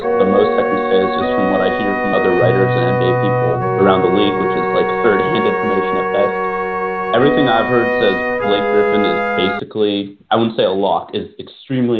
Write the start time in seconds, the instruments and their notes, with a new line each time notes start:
0.00 tuba A#3, trombone F#4, horn C#5, trumpet C#5
1.20 tuba B3, trumpet D#5
1.80 horn B4
2.11 horn A#4
2.40 tuba B2, horn B4
3.59 tuba F#3, horn A#4, trumpet C#5
7.19 tuba B3, horn B4, trumpet D#5
8.39 tuba G#3, trombone G#4, trumpet F5